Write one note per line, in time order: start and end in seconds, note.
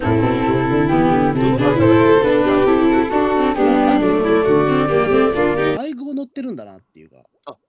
0.00 0.21 A2
0.00 0.87 C4
0.00 1.54 E4
0.00 0.88 A4
0.21 0.44 B2
0.46 0.69 C3
0.70 0.89 D3
0.88 1.10 E3
0.88 1.35 B3
0.88 1.32 G4
1.10 1.32 D3
1.32 1.53 C3
1.32 1.58 C4
1.32 1.57 A4
1.53 1.76 B2
1.53 1.74 D4
1.53 1.79 G#4
1.53 1.80 B4
1.74 1.98 A2
1.74 2.18 E4
1.74 2.45 A4
1.74 2.23 C5
1.98 2.20 A3
2.23 2.64 B3
2.23 2.66 D4
2.23 2.66 B4
2.45 2.89 G4
2.64 3.09 C4
2.64 3.10 E4
2.64 3.54 A4
2.92 3.02 F#4
3.02 3.10 E4
3.10 3.56 D4
3.10 3.35 D4
3.10 3.54 F#4
3.36 3.55 C4
3.54 4.00 G3
3.54 4.00 B3
3.54 4.23 D4
3.54 3.99 G4
4.00 4.45 F#3
4.00 4.67 A3
4.00 5.77 D5
4.23 4.44 E4
4.44 4.91 D3
4.44 4.87 F#4
4.67 4.89 C4
4.87 5.11 G3
4.87 5.09 A#3
4.87 5.32 G4
5.09 5.33 A3
5.09 5.32 C4
5.35 5.77 A#3
5.35 5.57 D4
5.35 5.56 F4
5.56 5.77 D#4
5.56 5.77 G4